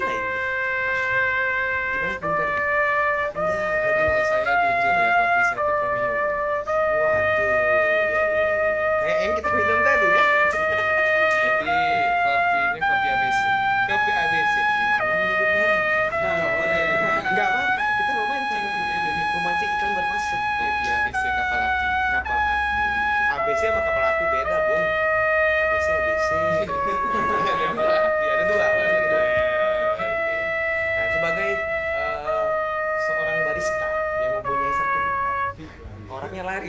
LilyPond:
\new Staff \with { instrumentName = "trumpet" } { \time 4/4 \tempo 4 = 54 c''2 d''4 dis''4 | f''4 d''4 dis''2~ | dis''8 d''4 dis''4 f''4 g''8~ | g''8 gis''4 dis''4 e''4 fis''8 |
gis''2. fis''4 | gis''4 e''4 dis''2 | cis''4 dis''2 e''4~ | e''4 dis''2 cis''4 | }